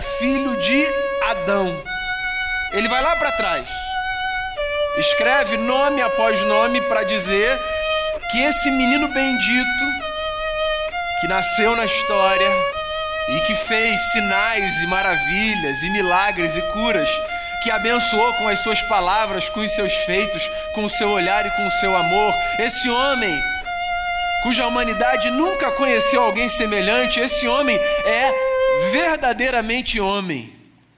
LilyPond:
\new Staff \with { instrumentName = "violin" } { \time 4/4 \tempo 4 = 66 cis''2 fis''4 e''4 | fis''4 d''4 cis''2 | dis''4 f''4 fis''4 dis''4 | f''4 cis''4 dis''4 f''4 |
g''4 gis''4 dis''4 f''4~ | f''4 dis''2 f''4~ | f''4 fis''4 f''4 dis''4 | cis''4 dis''4 d''4 c''4 | }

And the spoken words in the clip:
filho de Adão. Ele vai lá para trás, escreve nome após nome para dizer que esse menino bendito, que nasceu na história, e que fez sinais e maravilhas e milagres e curas, que abençoou com as suas palavras, com os seus feitos, com o seu olhar e com o seu amor. Esse homem, cuja humanidade nunca conheceu alguém semelhante, esse homem é verdadeiramente homem,